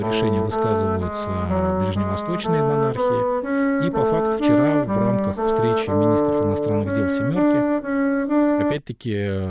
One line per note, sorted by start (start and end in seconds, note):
0.00 0.49 A2
0.50 0.99 A3
1.00 1.48 G#3
1.48 1.94 F#3
1.94 2.42 G#3
2.42 2.91 A3
2.94 3.42 B3
3.42 3.91 C#4
3.92 4.38 A3
4.38 4.86 D4
4.86 5.35 G3
5.36 5.84 A3
5.85 6.83 D3
6.84 7.33 C#4
7.33 7.82 D4
7.82 8.27 C#4
8.27 8.76 D4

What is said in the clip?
решения высказываются ближневосточные монархии. И по факту вчера в рамках встречи министров иностранных дел «семерки» опять-таки